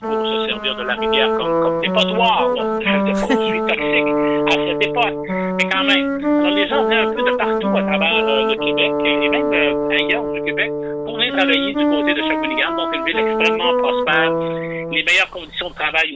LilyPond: \new Staff \with { instrumentName = "bassoon" } { \time 4/4 \tempo 4 = 128 a4 gis4 a4 e4 | fis4 b8 a8 g4 a4 | d2.~ d16 fis8.~ | fis16 cis'4 d'4 a4 b8 a16~ |
a16 g4 a4 d4.~ d16~ | d1 | cis'4 d'4 dis'4 e'4 | a4 b4 e2 | }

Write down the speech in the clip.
pour se servir de la rivière comme, comme dépotoir de, de produits toxiques à cette époque. Mais quand même, alors les gens venaient un peu de partout à travers euh, le Québec et même euh, ailleurs du Québec pour venir travailler du côté de Shawinigan, donc une ville extrêmement prospère, les meilleures conditions de travail